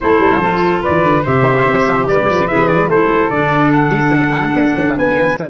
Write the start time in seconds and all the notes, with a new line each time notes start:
0.00 A3 E4 A4 C5
0.19 G3
0.37 F3 F4
0.81 E3 B4 D5
1.02 D3
1.23 C3 G4 C5 E5
1.67 C4
2.07 G3 B4 D5
2.29 F3
2.47 E3 G#4 E5
2.67 D5
2.88 A3 E4 A4 C5
3.30 D3 D4 D5
3.73 F#5
4.54 D4
4.75 C#4
4.97 B3 B4 G#5